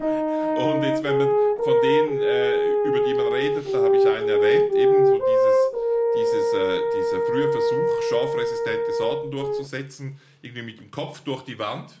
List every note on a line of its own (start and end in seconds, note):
0.00 1.04 D#4
1.04 1.56 G#4
1.58 2.07 A#4
2.07 3.64 G#4
3.64 4.16 G4
4.17 4.68 G#4
4.68 5.19 G4
5.19 5.71 C5
5.72 9.37 A#4
9.37 9.63 G#4